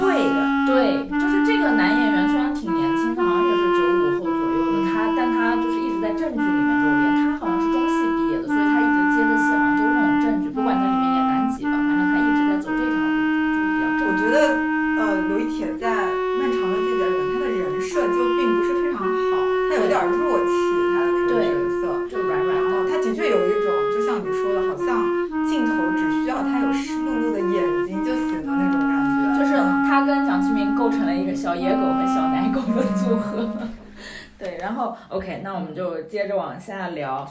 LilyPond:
\new Staff \with { instrumentName = "clarinet" } { \time 4/4 \tempo 4 = 57 cis'4 d'4. e'8 f'4 | e'2 d'4 e'4 | d'2 c'4 d'4 | dis'2. fis'4~ |
fis'4 f'4 fis'4 f'4~ | f'4 fis'4 gis'4 fis'8 f'8 | dis'4 cis'8 dis'8 f'8 dis'8 cis'4~ | cis'2 c'4 gis4 | }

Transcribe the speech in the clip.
对对，就是这个男演员虽然挺年轻的，好像也是九五后左右的，嗯他但他就是一直在正剧里面露脸。他好像是中戏毕业的，所以他一直接的戏好像都是那种正剧，不管在里面演男几吧，反正他一直在走这条路子，就是比较正。我觉得。呃，刘亦铁在《漫长的季节》里面，他的人设就并不是非常好，他有点弱气，他的那个角色。就软软然后，他的确有一种，就像你说的，好像镜头只需要他有湿漉漉的眼睛就行了那种感觉。就是嗯他跟蒋奇明构成了一个小野狗和小奶狗的组合。对，然后 OK，那我们就接着往下聊。